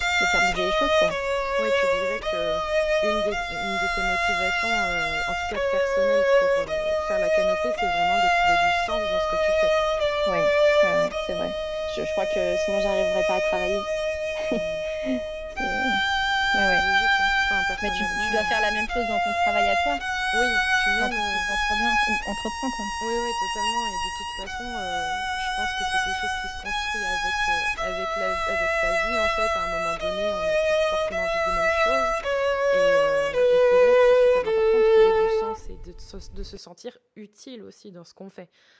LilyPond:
\new Staff \with { instrumentName = "violin" } { \time 4/4 \tempo 4 = 54 f''8 dis''8 cis''4 dis''4 f''4~ | f''4 cis''4 dis''4 f''4 | dis''4 d''4 dis''2~ | dis''2 g''2 |
gis''4 f''4 fis''4 gis''4 | ais''2 fis''2 | gis''4 e''2 dis''4 | e''4 cis''4 b'4 a'4 | }